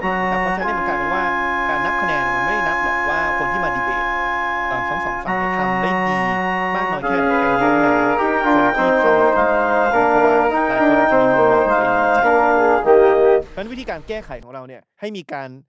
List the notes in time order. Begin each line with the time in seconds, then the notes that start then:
0.00 F#3 F#4 C#5 A#5
0.58 C#4 F4 G#5
5.26 F#3 F#4 A#5
7.01 C#4 G#4 F5
7.29 B4
7.59 D4 A#4
8.17 D#4 G4 G5
8.43 D4 F4
8.73 C4 D#4 C5
9.02 A#3
9.34 G#3 F5
9.91 A#3 D4 A#4
10.49 D#4 G5
10.78 D4
11.10 C4 C5
11.35 A#3
11.65 G#3 F5
12.21 A#3 D4 A#4
12.56 G#4
12.83 D#3 A#3 G4 D#5